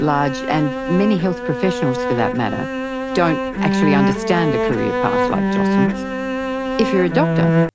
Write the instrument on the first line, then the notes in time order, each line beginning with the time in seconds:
cello
0.00 C4
1.21 B3
2.35 C4
3.56 G3
4.14 A3
4.74 B3
5.31 G3
5.91 C4
7.10 E3